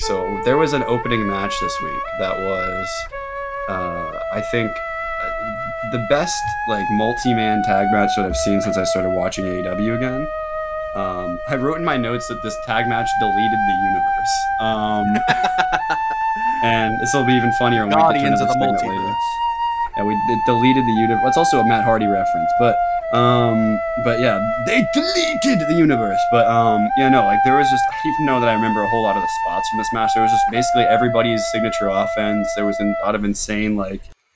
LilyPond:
\new Staff \with { instrumentName = "flute" } { \time 4/4 \tempo 4 = 58 a'4 cis''4 e''4 cis''4 | e''2 gis''4 fis''4 | e''4 dis''2.~ | dis''16 g''2 fis''4 a''8.~ |
a''16 g''4 f''4 ais''4 a''8.~ | a''16 g''4 f''4 e''4.~ e''16~ | e''4 f''4 g''4 a''4~ | a''4 g''8 f''8 e''2 | }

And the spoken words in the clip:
So there was an opening match this week that was uh I think the best like multi-man tag match that I've seen since I started watching AEW again. Um I wrote in my notes that this tag match deleted the universe. Um and this will be even funnier when we get to Guardians of the multiverse. Yeah, we it deleted the universe. It's also a Matt Hardy reference, but um, but yeah, they deleted the universe. But um, yeah, no, like there was just I even know that I remember a whole lot of the spots from this match. There was just basically everybody's signature offense. There was a lot of insane like